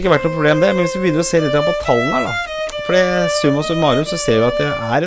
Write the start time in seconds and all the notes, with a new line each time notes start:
0.03 C5
1.36 D5
1.84 E5
2.26 F5
2.46 D#5
2.71 D5
3.59 D#5
4.05 D5